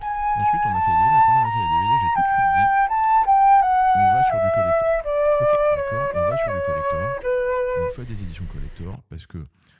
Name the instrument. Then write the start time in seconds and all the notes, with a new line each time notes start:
flute
0.00 G#5
0.72 A5
1.44 A#5
2.15 G5
2.88 A5
3.26 G5
3.61 F#5
4.30 E5
5.04 D5
5.76 C#5
6.13 D5
6.31 E5
6.47 C#5
7.22 B4